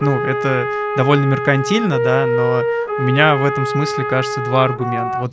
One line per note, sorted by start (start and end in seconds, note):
0.00 1.90 G#4
1.90 2.86 A#4
2.87 4.77 G#4
4.78 5.23 F#4